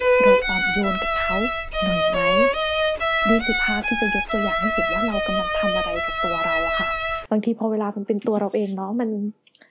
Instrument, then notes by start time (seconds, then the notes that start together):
violin
0.00 B4
0.41 F#5
0.83 E5
1.72 D#5
2.13 C#5
2.53 D#5
3.00 E5
3.39 F#5
3.83 G#5
4.28 E5
5.11 D#5
5.95 E5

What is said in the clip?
เราอ่อนโยนกับเขาหน่อยไหมนี่คือภาพที่จะยกตัวอย่างให้เห็นว่าเรากำลังทำอะไรกับตัวเราอะค่ะบางทีพอเวลามันเป็นตัวเราเองเนาะมัน